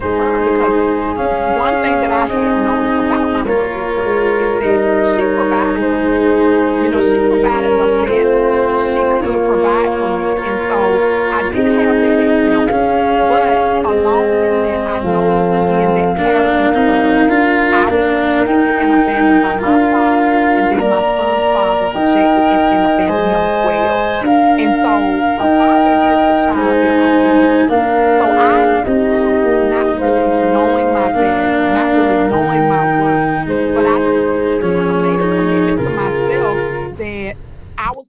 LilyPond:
<<
  \new Staff \with { instrumentName = "flute" } { \time 4/4 \tempo 4 = 52 c''4 f''4 dis''4 cis''4 | dis''8 cis''8 c''4 ais'4 c''4 | cis''2 dis''4 f''4 | dis''4 f''2. |
g''4 f''4 ais''4 g''4 | gis''4 f''4 g''4 gis''4 | f''4 dis''4 f''2 | g''4 c''4 cis''4 ais'4 | }
  \new Staff \with { instrumentName = "horn" } { \time 4/4 gis'2. ais'4~ | ais'4 gis'4 ais'4 f'4~ | f'4 ais'4 gis'2~ | gis'4 a'4 ais'2~ |
ais'2 d''4 dis''4~ | dis''4 f''4 dis''4 c''4 | ais'8 gis'8 g'4 c''4 ais'4~ | ais'4 gis'2. | }
  \new Staff \with { instrumentName = "cello" } { \time 4/4 dis'4 cis'4 dis'4 f'4 | dis'2~ dis'8 cis'8 c'4 | ais4 f'4 dis'4 cis'4 | c'2 d'8 dis'8 f'8 d'8 |
dis'4 f'4 ais'2 | c''4 ais'2 dis'4 | d'4 dis'2 d'4 | dis'2 cis'8 dis'8 f'4 | }
  \new Staff \with { instrumentName = "tuba" } { \time 4/4 gis4 cis'4 c'4 ais8 gis8 | g4 gis4 g4 a4 | ais2 c'4 cis'4 | gis4 f4 ais8 c'8 d'8 ais8 |
dis'4 d'4 ais4 dis'4 | gis4 d'4 dis'4 gis4 | ais4 c'8 ais8 gis4 ais4 | dis4 gis4 f4 cis4 | }
>>